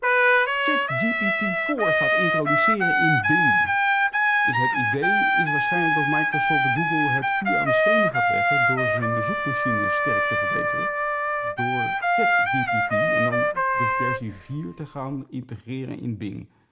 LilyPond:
\new Staff \with { instrumentName = "trumpet" } { \time 4/4 \tempo 4 = 135 b'4 cis''4 e''2 | dis''4. e''8. fis''4 gis''8.~ | gis''16 g''4 gis''4 ais''8 gis''8 g''8.~ | g''16 gis''2 g''4 gis''8.~ |
gis''16 g''8 f''8 dis''4 f''4. dis''16~ | dis''16 d''2.~ d''8.~ | d''2 g''4 f''4 | g''8 f''8 dis''4 d''8 c''4. | }